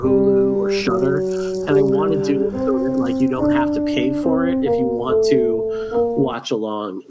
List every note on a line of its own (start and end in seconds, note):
0.02 0.83 G3
0.83 1.68 F#3
1.68 2.52 G3
2.53 3.38 C4
3.39 4.23 D4
4.23 4.65 C4
4.65 5.07 A#3
5.07 5.91 A3
5.91 6.33 A#3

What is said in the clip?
Hulu or Shudder. And I want to do it so that like you don't have to pay for it if you want to watch along.